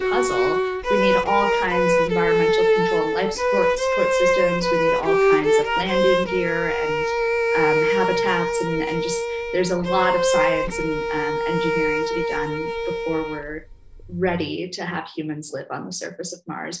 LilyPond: \new Staff \with { instrumentName = "violin" } { \time 4/4 \tempo 4 = 143 fis'2 b'4 ais'4 | b'4 a'2. | b'4 c''2 b'4 | g'4 a'8 ais'8 c''4 ais'4~ |
ais'1~ | ais'2.~ ais'8 c''8~ | c''4. ais'2~ ais'8~ | ais'1 | }